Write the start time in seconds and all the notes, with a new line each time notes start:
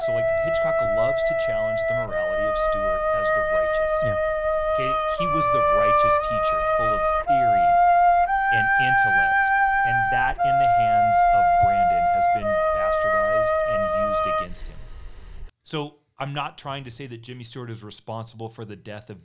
0.00 E5
2.07 D#5
5.17 D5
6.19 D#5
7.26 F5
8.26 G5
10.37 F5
12.40 D#5